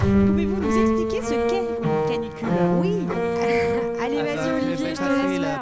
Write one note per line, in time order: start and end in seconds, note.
0.00 0.62 G3
0.62 1.22 A3
1.22 1.84 A#3
1.84 2.45 D#3
2.47 3.09 F3
3.12 4.36 A#3
4.36 4.95 C4
4.95 5.57 C#4